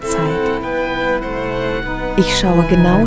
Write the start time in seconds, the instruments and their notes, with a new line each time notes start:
0.00 cello C4, saxophone E4, violin A4, oboe E5
0.29 oboe F#5
0.61 cello B3, violin B4, oboe G5
1.21 cello A3, violin C5, oboe F#5
1.82 cello B3, saxophone D#4, violin B4
2.44 cello E3, saxophone E4, oboe G#5
2.74 saxophone D#4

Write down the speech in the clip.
Zeit. Ich schaue genau